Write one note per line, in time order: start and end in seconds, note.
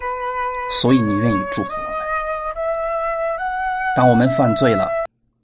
0.00 0.83 B4
0.86 1.69 C#5
1.69 2.53 D#5
2.54 3.37 E5
3.37 4.22 F#5
4.23 5.06 E5